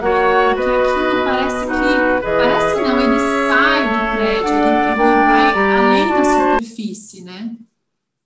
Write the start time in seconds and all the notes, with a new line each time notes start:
0.00 A#3 F#4 C#5 F#5
0.55 B3 B4 D#5
1.11 B2
1.64 D#4 F#4 B4
2.21 E3 G#4 B4 D#5
2.74 C#4 C#5 E5
3.82 A3 A4
4.40 D4 D5 F#5
4.96 A#3 D4 G5
5.24 A3
5.53 G3 G4 A#5
6.07 D4 F#4 A5
6.37 C5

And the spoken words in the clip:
Mena? Porque aquilo parece que. Parece não, ele sai do prédio, ele, ele vai além da superfície, né?